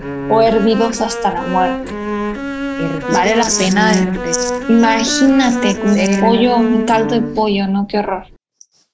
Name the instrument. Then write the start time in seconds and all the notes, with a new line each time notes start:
cello
0.00 C#3
0.50 C#4
0.70 C4
0.93 A#3
1.37 C4
1.89 G#3
2.35 C#4
3.01 B3
3.23 A3
3.49 G#3
3.69 F#3
4.16 B3
4.62 C#4
5.06 D4
5.29 C#4
5.52 B3
5.75 A3
5.98 G3
6.44 A3
6.90 D3